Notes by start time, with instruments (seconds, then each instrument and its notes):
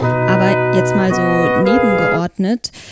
0.00 tuba B2, trombone D#4, horn F#4, trumpet B4
1.08 tuba B3, trombone F#4, horn B4, trumpet D#5
1.63 tuba A#3, trombone G#4, trumpet F5
1.94 tuba G#3